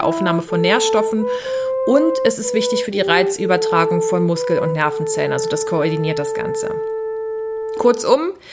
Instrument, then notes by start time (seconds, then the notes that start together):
horn
0.00 E4
0.48 A4
1.17 B4
1.42 C5
2.40 B4
2.90 G4
3.36 A4
4.31 B4
4.80 A4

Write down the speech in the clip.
Aufnahme von Nährstoffen. Und es ist wichtig für die Reizübertragung von Muskel- und Nervenzellen. Also das koordiniert das Ganze. Kurzum,